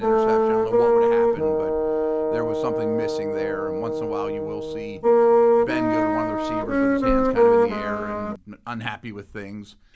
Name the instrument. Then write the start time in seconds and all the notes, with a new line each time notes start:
bassoon
0.00 A3
0.70 A#3
1.35 D#3
5.02 A#3
5.66 D#4
6.67 C#4
7.00 C4
7.35 A#3
7.68 G#3